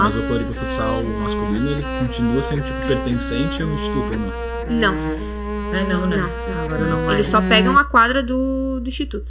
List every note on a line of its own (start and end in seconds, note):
0.00 0.52 C#4
0.55 1.03 C4
1.03 1.55 G#3
1.56 1.82 C#4
1.82 2.05 C4
2.05 2.57 A#3
2.58 3.10 C4
3.13 3.61 C#4
3.61 4.12 G#3
4.14 4.66 A#3
4.66 5.18 D#3
5.18 6.19 G#3
6.19 6.70 A#3
6.70 7.22 B3
7.27 7.77 F#3